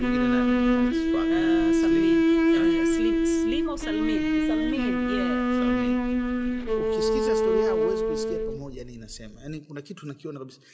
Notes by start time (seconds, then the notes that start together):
0.00 B3
0.91 E4
3.81 D#4
4.76 B3
6.66 A3